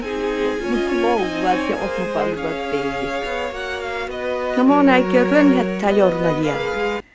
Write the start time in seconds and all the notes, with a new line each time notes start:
0.00 C4 D#4 G#4 G#5
0.59 C#4 F4 C#5
0.73 D#5
0.88 C#5
1.16 C4 D#4 D#5
1.48 C#5
1.75 A#3 G#4 C5
2.05 G#3
2.34 C#4 C#5 F5
3.24 B3
3.50 A#3 F#4 F#5
3.80 F5
4.07 B3 B4 D#5
4.66 F#3 A#4 C#5
5.85 B3 B4 D#5
6.43 A#3 G#4 F5
6.74 G#3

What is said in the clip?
no, nuk louvat ja otnu paluvat päivi. No mä näikö rönhettää jorna jängui.